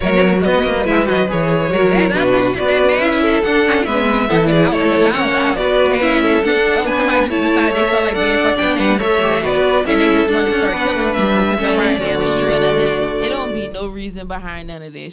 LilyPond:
<<
  \new Staff \with { instrumentName = "violin" } { \time 4/4 \tempo 4 = 140 cis''4 dis''4 e''8 dis''8 cis''4~ | cis''4 b'4 d''4 e''4 | fis''4 e''4. d''8 cis''4 | fis''4 d''4 e''4 fis''4 |
gis''4 a''4 e''4 fis''4 | g''8 fis''8 e''4 d''4 e''4 | fis''2 e''4. d''8~ | d''1 | }
  \new Staff \with { instrumentName = "violin" } { \time 4/4 ais'4 b'2. | ais'4 fis'4 b'4. a'8~ | a'4 b'4 a'8 gis'8 a'4 | cis''4 b'4. a'4. |
b'4 cis''2 d''4~ | d''8 b'8 cis''4 b'4 a'4~ | a'4 b'2 a'4 | fis'1 | }
  \new Staff \with { instrumentName = "viola" } { \time 4/4 fis'2 e'8 fis'8 gis'4 | fis'8 e'8 d'4 fis'4 e'4 | d'8 cis'8 b4 e'2 | cis'4 fis'4 e'4 d'4~ |
d'4 e'4 a'2 | d'4 a'8 g'8 fis'4 e'4 | d'2. cis'4 | a1 | }
  \new Staff \with { instrumentName = "cello" } { \time 4/4 fis4 b8 ais8 gis8 fis8 e4 | fis4 b,4 b4 cis'4 | d'4 gis4 e4 a4 | ais4 b4 cis'4 d'4 |
b4 a2 d'4 | b8 g8 a4 b4 cis'4 | d'8 cis'8 b8 a8 g4 a4 | d1 | }
>>